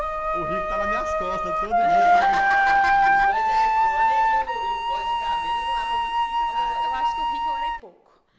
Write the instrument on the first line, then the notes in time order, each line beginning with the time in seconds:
flute
0.00 D#5
1.70 F5
2.20 G5
3.32 A5
4.46 A#5